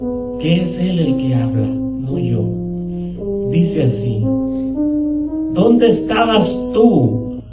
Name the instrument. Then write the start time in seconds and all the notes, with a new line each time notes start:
tuba
0.00 B3
1.02 C4
2.10 F3
3.19 G3
4.22 C4
4.74 D4
5.26 D#4
6.33 B3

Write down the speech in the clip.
que es Él el que habla, no yo. Dice así, ¿dónde estabas tú